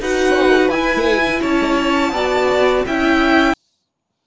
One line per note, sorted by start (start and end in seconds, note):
0.00 0.69 D#4
0.00 0.72 F#4
0.00 1.41 B4
0.00 0.70 F#5
0.69 1.41 E4
0.69 2.14 E4
0.69 1.41 G#5
1.41 2.12 C#4
1.41 2.12 C#5
1.41 2.85 A5
2.12 2.83 B3
2.12 2.86 F#4
2.12 2.84 D5
2.86 3.54 C#4
2.86 3.54 E4
2.86 3.54 E5
2.86 3.54 G5